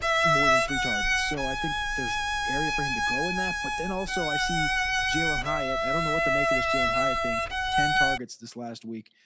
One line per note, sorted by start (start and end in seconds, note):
0.02 0.68 E5
0.68 1.36 F#5
1.37 4.07 G#5
4.07 5.43 F#5
5.45 7.49 E5
7.50 8.18 F#5